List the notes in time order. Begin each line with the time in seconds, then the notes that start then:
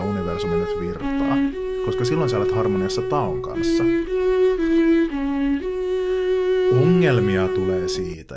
0.00 G#4
1.01 C#4
1.52 F#4
3.54 E4
4.07 F#4
4.57 E4
5.10 C#4
5.60 F#4